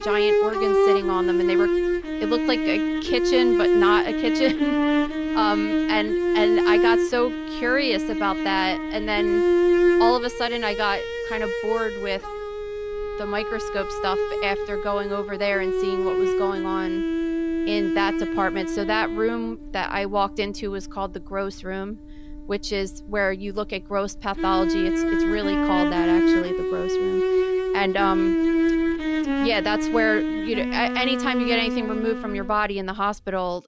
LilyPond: \new Staff \with { instrumentName = "viola" } { \time 4/4 \tempo 4 = 59 gis'8 g'8 f'4 dis'4 f'4 | dis'8 d'8 dis'4 f'4 dis'4~ | dis'4 f'4 ais'2 | gis'2.~ gis'16 fis'8.~ |
fis'16 e'2. d'8.~ | d'1 | e'4 d'8 e'8 fis'4. e'8~ | e'8 dis'16 cis'16 dis'4 b2 | }